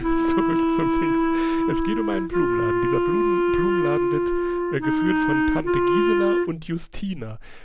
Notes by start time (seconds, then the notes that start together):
0.00 E4
2.30 F4
4.78 D#4
5.63 F4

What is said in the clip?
zurück zum Dings. Es geht um einen Blumenladen. Dieser Blumen Blumenladen wird äh, geführt von Tante Gisela und Justina.